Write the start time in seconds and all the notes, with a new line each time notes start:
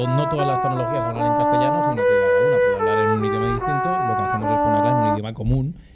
0.00 E4
0.37 F#4
0.75 E4
1.17 D4
1.96 B4
2.78 A4
3.19 G4
3.60 F#4
4.40 D4